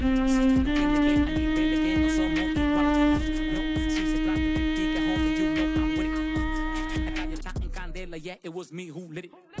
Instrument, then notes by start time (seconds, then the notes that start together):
viola
0.00 C4
0.65 D4
1.27 D#4
2.55 D4
3.20 D#4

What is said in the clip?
Sí, entiende que hay niveles que no somos iguales. No, si se trata del ticket, homie, you know I'm with it. Está en candela, yeah, it was me who lit it.